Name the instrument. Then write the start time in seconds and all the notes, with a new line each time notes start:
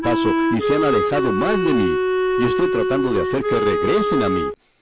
clarinet
0.00 E4
0.58 G#4
1.12 F#4
3.40 G#4